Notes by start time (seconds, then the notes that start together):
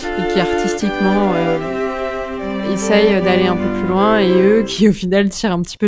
0.00 D4 F4 A4 F5
0.80 B3 D4 G4 G5
1.23 F5
1.60 C4 E5
2.38 G3 D5
2.79 A4
3.17 G2 B3 G4
3.57 F4
3.94 C3 G3 E4 C5